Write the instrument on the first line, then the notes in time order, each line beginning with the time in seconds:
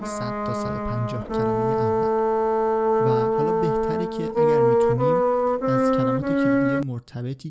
bassoon
0.00 G#3
1.28 A3
4.34 A#3
4.96 B3
5.60 C4
6.20 C#4